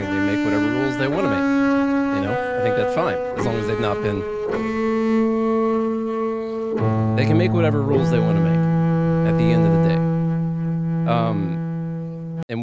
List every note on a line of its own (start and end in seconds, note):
0.00 1.13 D4
1.15 2.25 C#4
2.25 3.38 B3
3.40 4.53 G#3
4.54 6.79 A3
6.79 7.92 A2
7.95 12.43 E3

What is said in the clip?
think they make whatever rules they want to make. You know, I think that's fine as long as they've not been. They can make whatever rules they want to make at the end of the day. Um, and